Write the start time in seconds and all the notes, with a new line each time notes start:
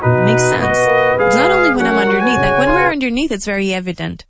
0.00 B2 D#4 F#4 B4
0.57 B3 F#4 B4 D#5
0.85 A#3
1.18 G#3 G#4 F5
1.77 F#3 C#4 A#4 F#5
2.06 F#4
2.18 B4 G#5
2.34 C#3 C#5
2.66 F4
2.78 B4